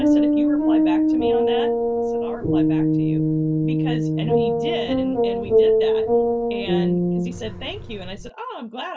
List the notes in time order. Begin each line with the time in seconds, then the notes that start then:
0.00 D4
0.58 D#4
1.19 A#3
2.44 D#3
4.27 A#3
4.87 C4
5.14 A#3
5.49 A3
6.06 A#3
6.66 F3